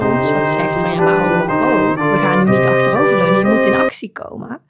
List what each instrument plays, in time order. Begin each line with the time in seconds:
0.00 tuba C3, trombone D#4, horn G4, trumpet C5
0.23 tuba D3
0.47 tuba D#3
0.75 tuba F3
0.96 tuba G3, trombone D4, trumpet B4
1.23 tuba F3
1.48 tuba D#3, trombone D#4, trumpet C5
1.96 tuba D3, trombone F4, horn A4, trumpet D5
2.19 horn B4
2.45 tuba C3, trombone G4, horn C5, trumpet D#5
2.94 tuba G3, horn B4, trumpet D5
3.43 tuba C4, horn C5, trumpet D#5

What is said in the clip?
ons, wat zegt van ja, maar ho, ho, ho, we gaan nu niet achteroverleunen, je moet in actie komen.